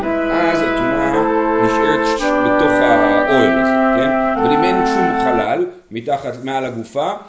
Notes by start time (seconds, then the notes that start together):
0.00 G#3 E4 B4 E5
1.10 A3 A4 C5
2.17 B3 D4 G4 D5
3.26 C4 E5
4.35 A3 A4 F#5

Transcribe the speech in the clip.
אז הטומאה נשארת בתוך האוהל הזה, כן? אבל אם אין שום חלל מתחת, מעל הגופה,